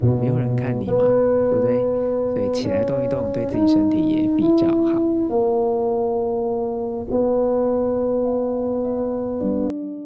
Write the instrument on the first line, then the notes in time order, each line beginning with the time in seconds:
tuba
0.01 B2
0.87 B3
2.64 C#4
3.53 D#4
4.41 E4
5.29 A#3
7.10 B3